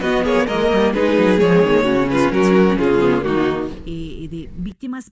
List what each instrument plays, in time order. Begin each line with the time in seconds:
0.00 cello B3, viola B3, violin F#4 D#5
0.22 cello A#3, violin G#4 C#5
0.46 cello G#3, viola A#3, violin A#4 D#5
0.71 cello G3
0.93 cello G#3, viola D#4, violin G#4 B4
1.17 cello F#3
1.39 cello F3, viola G#3, violin C#5
1.62 cello D#3
1.83 cello C#3, viola C#4, violin F#4
2.09 violin F4 B4
2.30 cello F#3, violin F#4 A#4
2.78 cello C#3, violin F4 G#4
2.99 viola B3
3.21 cello D#3, viola A#3, violin D#4 F#4